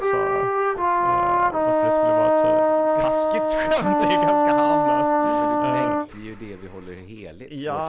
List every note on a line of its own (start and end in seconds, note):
0.00 0.76 G4
0.76 1.52 F4
1.52 3.80 D#4
3.80 6.08 D4